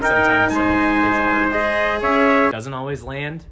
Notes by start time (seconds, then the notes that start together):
0.00 D#4 A#4 G5
0.49 G#3 C5 G#5
1.51 G#4 D#5
2.01 C#4 C#5 E5